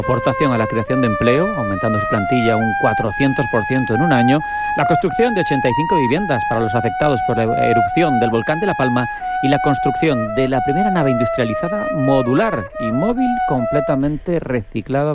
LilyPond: \new Staff \with { instrumentName = "flute" } { \time 4/4 \tempo 4 = 137 c''2 d''2 | dis''4 f''4 g''4 gis''4~ | gis''4 g''4 gis''4 f''8 fis''8 | gis''4 ais''4 gis''4 fis''4~ |
fis''4 f''4 fis''4 gis''4~ | gis''4 fis''2 dis''8 e''8 | fis''4 e''4 dis''2 | cis''4 dis''8 e''8 fis''4 e''4 | }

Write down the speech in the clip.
aportación a la creación de empleo, aumentando su plantilla un 400% en un año, la construcción de 85 viviendas para los afectados por la erupción del volcán de La Palma y la construcción de la primera nave industrializada modular y móvil completamente reciclada